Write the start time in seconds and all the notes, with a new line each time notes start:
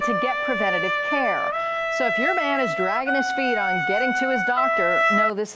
0.00 D5
1.52 E5
3.05 F#5
4.56 E5